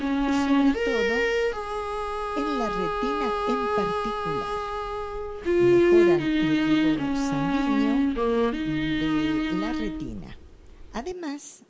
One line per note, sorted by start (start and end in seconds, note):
0.00 0.74 C#4
0.74 1.52 A#4
1.52 5.42 G#4
5.45 6.18 F4
6.18 6.96 D#4
6.98 8.15 C#4
8.16 8.52 A#3
8.52 10.08 D#4